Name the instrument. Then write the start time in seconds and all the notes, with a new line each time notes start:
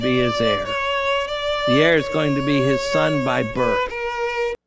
violin
0.00 D5
0.65 C#5
1.27 D5
1.97 C#5
3.55 B4
3.90 A#4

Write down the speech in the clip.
be his heir. The heir is going to be his son by birth.